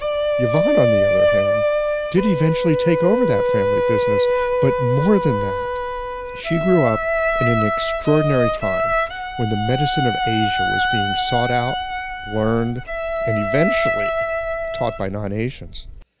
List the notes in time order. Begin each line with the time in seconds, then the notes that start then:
0.00 D5
2.16 B4
6.43 E5
8.05 D#5
8.61 E5
9.09 F#5
12.86 E5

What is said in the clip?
Yvonne, on the other hand, did eventually take over that family business, but more than that, she grew up in an extraordinary time when the medicine of Asia was being sought out, learned, and eventually taught by non Asians.